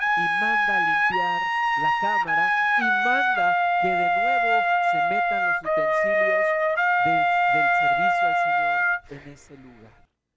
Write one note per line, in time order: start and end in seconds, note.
0.00 1.12 G#5
1.12 2.25 A#5
2.26 2.81 G#5
2.81 3.36 F#5
3.36 5.62 F5
5.64 6.76 D#5
6.76 9.03 F5